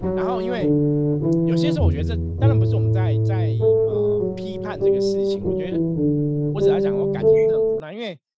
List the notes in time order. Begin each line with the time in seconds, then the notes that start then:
0.01 F#3
0.60 D3
1.22 E3
1.78 E2
2.40 A2
3.60 A3
3.89 G#3
4.19 F#3
4.79 G3
5.44 F#3
5.71 E3
5.95 D3
6.59 G3
7.21 A3